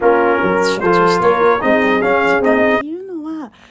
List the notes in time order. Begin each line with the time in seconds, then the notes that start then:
0.00 A#3 C#4 F4 A#4
0.37 F#3 A#4
0.80 F3 F4 A4 C5
1.20 A#3 A#4 C#5
1.60 C4 D#4 G#4 D#5
2.01 C#4 F5
2.39 C4 D#4 D#5